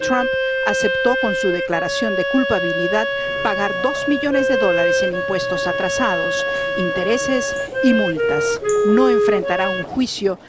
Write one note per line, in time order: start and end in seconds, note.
0.00 1.70 C5
1.71 4.28 C#5
4.29 5.12 C5
5.12 7.69 C#5
7.71 8.14 C5
8.15 8.58 A#4
8.61 9.41 G#4
9.41 9.84 C#5